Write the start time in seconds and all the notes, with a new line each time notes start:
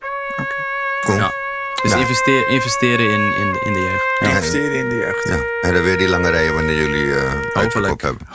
0.02 C#5
1.78 C5
2.65 C#5
3.53 C5
4.41 A#4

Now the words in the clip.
Oké. Cool. Ja. Dus Ja. investeer, investeren in, in, de, in de jeugd. Ja. Investeren in de jeugd. Ja. En dan weer die lange rijen wanneer jullie eh uitverkoop hebben.